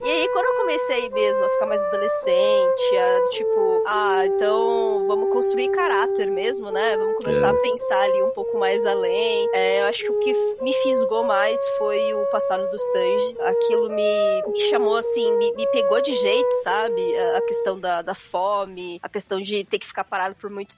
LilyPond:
\new Staff \with { instrumentName = "horn" } { \time 4/4 \tempo 4 = 108 b'2 c''4 d''4 | c''4 b'4 a'4 g'4~ | g'1 | a'4 b'4 c''4 ais'4~ |
ais'2 gis'4 c''4 | cis''2. b'4 | ais'4 dis''4 gis'4 ais'4 | cis''4 b'4 ais'2 | }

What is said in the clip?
E aí, quando eu comecei mesmo a ficar mais adolescente, a tipo, ah, então vamos construir caráter mesmo, né? Vamos começar é. a pensar ali um pouco mais além. É, eu acho que o que me fisgou mais foi o passado do Sanji. Aquilo me, me chamou assim, me, me pegou de jeito, sabe? A, a questão da, da fome, a questão de ter que ficar parado por muito